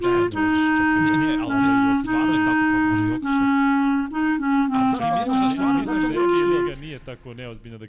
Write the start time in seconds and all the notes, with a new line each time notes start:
0.00 F4
0.32 D#4
1.45 C#4
2.03 D#4
3.20 C#4
4.10 D#4
4.38 C#4
4.67 C4
4.97 A#3
5.25 C4
5.54 C#4
5.84 D#4
6.12 F4